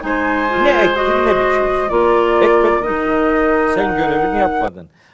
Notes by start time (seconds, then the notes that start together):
0.00 G#3 D#4 C5 G#5
0.49 F4
0.94 F#4 D#5
1.88 A#3 F4 A#4 D5
2.80 D#3 D#4 D#5
3.76 F#5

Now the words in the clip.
Ne ektin ne biçiyorsun yani. Ekmedin ki. Sen görevini yapmadın.